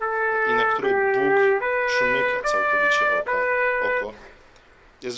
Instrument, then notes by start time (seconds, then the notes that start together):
trumpet
0.00 A4
0.83 G4
1.60 B4
2.43 D5
3.26 B4